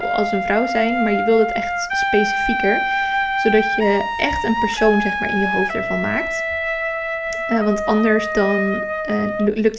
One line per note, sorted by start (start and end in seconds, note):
0.00 1.90 F5
1.90 3.80 G5
3.80 4.75 A#5
4.75 5.69 G#5
5.69 7.60 E5
7.60 9.49 D#5